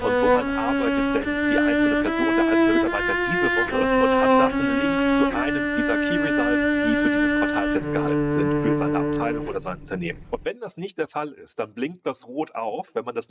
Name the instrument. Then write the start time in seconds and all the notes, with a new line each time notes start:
cello
0.00 B3
0.40 C#4
1.24 D4
2.04 E4
2.87 F4
3.70 C4
4.51 C#4
5.33 D4
7.80 D3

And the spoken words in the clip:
und woran arbeitet denn die einzelne Person, der einzelne Mitarbeiter diese Woche und hat das einen Link zu einem dieser Key Results, die für dieses Quartal festgehalten sind, für seine Abteilung oder sein Unternehmen. Und wenn das nicht der Fall ist, dann blinkt das rot auf, wenn man das